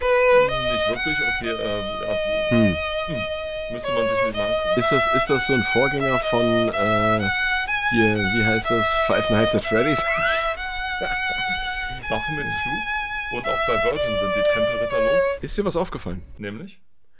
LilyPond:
\new Staff \with { instrumentName = "violin" } { \time 4/4 \tempo 4 = 125 b'4 dis''4 fis''4 dis''4~ | dis''1 | cis''4 dis''4 e''4 fis''4~ | fis''8 e''8 dis''4 e''4 fis''4 |
gis''4 fis''4 e''4 dis''4 | e''2 fis''2~ | fis''4 gis''2. | e''4 d''2 cis''4 | }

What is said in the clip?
Nicht wirklich, okay, äh, also, hm. Hm, müsste man sich mit mal angucken. Ist das, ist das so ein Vorgänger von äh, hier, wie heißt das, Five Nights at Freddy's? Baphomets Fluch und auch bei Virgin sind die Tempelritter los. Ist dir was aufgefallen? Nämlich?